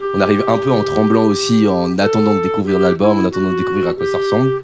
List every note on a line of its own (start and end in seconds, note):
0.00 1.98 G4
1.99 2.63 A4
2.63 2.96 G4
2.99 3.30 E4
3.30 3.95 F#4
3.95 4.61 G4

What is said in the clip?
On arrive un peu en tremblant aussi en attendant de découvrir l'album, en attendant de découvrir à quoi ça ressemble.